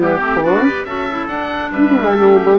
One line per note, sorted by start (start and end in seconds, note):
0.00 0.20 G3
0.00 0.20 B3
0.00 0.42 G4
0.00 0.45 G4
0.20 0.41 A3
0.20 0.42 C4
0.42 0.84 B3
0.42 0.65 D4
0.42 0.64 F#4
0.42 0.84 D5
0.64 0.87 G4
0.64 0.85 B4
0.84 1.27 C#4
0.84 1.08 F#4
0.84 1.71 A4
0.84 1.27 E5
1.10 1.29 E4
1.27 1.70 D4
1.27 2.15 D4
1.27 1.71 F#5
1.71 2.14 G3
1.71 2.11 B4
1.71 2.56 E5
2.11 2.56 A3
2.11 2.56 C#4
2.11 2.32 A4
2.35 2.56 G4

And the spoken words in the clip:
לא יכול. תגידו לנו, בואו